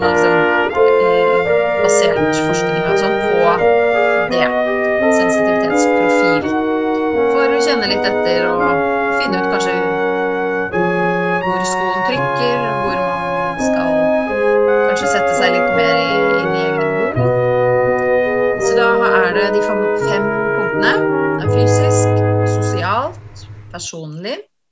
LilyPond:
<<
  \new Staff \with { instrumentName = "trumpet" } { \time 4/4 \tempo 4 = 84 ais'4 f''2 g''4~ | g''4 f''4 dis''2 | f''4 fis''2. | f''4 fis''2 gis''4 |
ais''4 gis''2.~ | gis''8 fis''8 f''2 fis''8 e''8 | dis''2. b'4 | ais'2 gis'2 | }
  \new Staff \with { instrumentName = "horn" } { \time 4/4 f'4 c''4 d''4 dis''4~ | dis''4 d''4 dis''2 | b'4 ais'2 gis'4~ | gis'4 ais'2 cis''4~ |
cis''2. dis''4 | c''4 cis''4. b'8 ais'4 | fis'4. gis'8 ais'4 gis'4~ | gis'4 g'4 dis'2 | }
  \new Staff \with { instrumentName = "trombone" } { \time 4/4 d'4 f'4 ais'2~ | ais'4. gis'8 fis'8 g'8 a'8 gis'8~ | gis'4 fis'4 cis'4 dis'4 | cis'2. gis'4 |
fis'4 f'2 dis'4 | gis'2 cis'2 | b2 ais4 dis'4 | e'4 dis'8 cis'8 b2 | }
  \new Staff \with { instrumentName = "tuba" } { \time 4/4 ais4 a4 ais8 gis8 dis8 f8 | g8 gis8 ais4 b4 c'4 | d'4 dis'4 ais4 b4 | cis'4 fis2 f4 |
fis4 cis4 cis'4 c'4 | gis4 cis'8 b8 ais8 gis8 fis4 | b,4 b4 g4 gis4 | cis4 dis4 gis,2 | }
>>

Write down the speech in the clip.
man liksom basert forskninga sånn på det. Sensitivitetsprofil. For å kjenne litt etter og finne ut kanskje øh, hvor skoen trykker, hvor man skal kanskje sette seg litt mer inn i egne behov. Så da er det de fem punktene. Det er fysisk og sosialt, personlig,